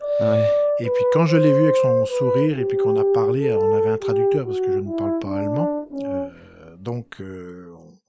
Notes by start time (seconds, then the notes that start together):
0.00 D5
0.83 B4
1.25 C5
2.09 B4
2.54 G4
3.38 A4
4.00 G4
4.42 F#4
4.85 E4
5.24 D4
5.90 C#4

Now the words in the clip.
Ouais. Et puis quand je l'ai vue avec son sourire et puis qu'on a parlé, alors on avait un traducteur parce que je ne parle pas allemand, euh, donc euh,